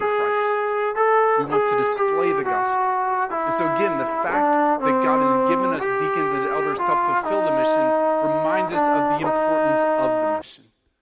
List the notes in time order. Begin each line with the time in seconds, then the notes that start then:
0.00 G#4
0.95 A4
1.51 G#4
1.96 G4
2.45 F#4
3.30 E4
4.32 D4
4.80 C4
5.79 G4
6.78 F4
7.24 D#4
8.72 D4
9.25 D#4